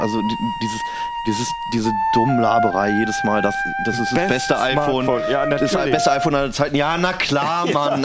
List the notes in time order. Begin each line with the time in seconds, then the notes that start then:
0.00 A#5
1.83 A5
2.28 F5
2.70 G5
4.96 D#5
5.88 F5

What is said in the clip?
Also die- dieses, dieses, diese Dummlaberei jedes Mal, das, das ist das Best beste iPhone. Smartphone. Ja, das ist das natürlich. beste iPhone aller Zeiten. Ja, na klar, Mann.